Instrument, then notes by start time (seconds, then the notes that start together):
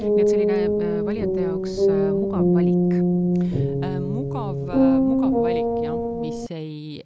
tuba
0.00 G#3
1.20 F#3
1.76 G3
2.35 F3
3.53 C#3
4.73 C4
5.32 A#3